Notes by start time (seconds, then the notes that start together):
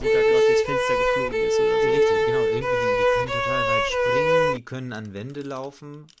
0.03 A4
0.64 B4
1.31 A4
2.61 B4
3.27 C#5
3.90 B4